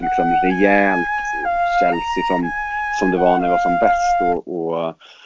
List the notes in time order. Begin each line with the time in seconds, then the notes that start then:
0.00 F#5
0.48 G#5
1.44 F5
1.92 A#5
2.42 G#5
3.15 F#5
3.39 F5